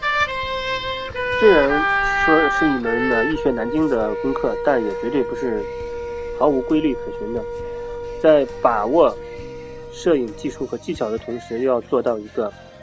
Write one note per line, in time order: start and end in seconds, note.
0.02 0.27 D5
0.27 1.11 C5
1.14 1.68 B4
1.68 2.80 G4
2.84 3.34 A4
3.34 10.63 A#4